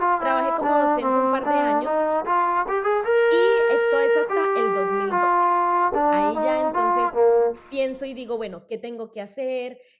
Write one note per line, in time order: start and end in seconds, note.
0.00 0.20 F4
0.20 0.61 E4
0.63 1.01 D4
1.01 1.41 C4
1.45 1.84 D4
1.84 2.25 D#4
2.25 2.66 F4
2.68 2.83 G4
2.83 3.04 G#4
3.04 4.27 A#4
4.29 5.10 G4
5.11 5.92 F4
5.94 6.34 D4
6.34 6.73 D#4
6.73 7.13 F4
7.13 7.54 A#3